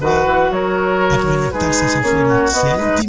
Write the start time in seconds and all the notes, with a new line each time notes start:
0.00 D#3 F#4 B4 F#5
0.25 E3
0.51 F#3 A#4 C#5
1.51 G#3 D#4 G#4 B4
2.01 A#3 C#4 C#5
2.28 F#4
2.52 B3 D#5
2.77 G#3 D#4 B4